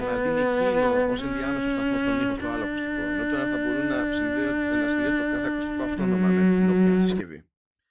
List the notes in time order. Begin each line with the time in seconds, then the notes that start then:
0.00 B3
1.18 C#4
2.40 D4
5.97 F#3